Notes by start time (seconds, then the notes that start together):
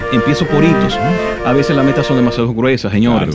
0.00 A#3 F4 A#4 D5
0.46 G3 G4 D#5
0.89 A3 F4 C5 F5
1.14 D#5
1.37 A#3 A#4 D5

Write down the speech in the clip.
Empiezo por hitos. A veces las metas son demasiado gruesas, señores.